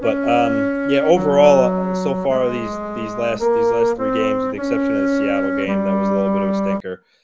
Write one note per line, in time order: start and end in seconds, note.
0.00 1.13 C#4
1.14 2.27 F#3
2.28 3.39 G#3
3.39 3.95 A#3
3.97 4.54 C4
4.56 5.67 C#4
5.67 6.80 G3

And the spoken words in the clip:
But um, yeah, overall, uh, so far these these last these last three games, with the exception of the Seattle game, that was a little bit of a stinker.